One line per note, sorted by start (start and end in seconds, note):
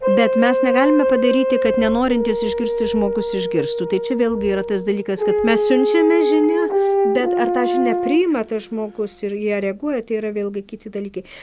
0.00 2.06 C5
2.06 5.16 A#4
5.16 6.70 G#4
6.70 7.22 G4
7.22 8.26 F4